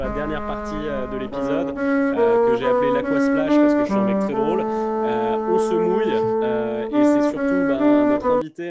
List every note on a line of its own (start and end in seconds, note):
0.03 1.30 G#3
1.30 1.73 C#3
1.74 2.15 C#4
2.15 2.58 A#3
2.61 3.01 B3
3.01 3.44 C#4
3.46 3.88 D4
3.88 4.31 G3
4.31 6.90 A3
6.90 7.33 D4
7.34 7.77 C#4
7.77 8.21 D4
8.21 8.42 B3